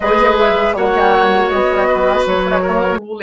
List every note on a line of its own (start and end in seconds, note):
0.00 0.75 G#3
0.00 0.75 G#4
0.00 0.76 B4
0.00 0.36 D#5
0.38 0.75 E5
0.75 1.51 A#3
0.75 2.98 F#4
0.75 1.88 C#5
0.75 1.49 F#5
1.49 2.25 B3
1.49 2.24 D#5
1.88 2.61 B4
2.25 2.98 F#3
2.25 2.98 C#5
2.61 2.98 A#4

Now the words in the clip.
Hoje o Edu falou que a Anitta é um furacão. Eu acho que o furacão é o Lula.